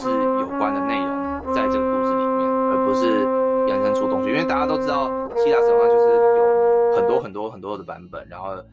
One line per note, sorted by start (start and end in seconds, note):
0.00 0.47 C4
0.47 1.43 C#4
1.43 5.30 C4
5.31 7.22 A#3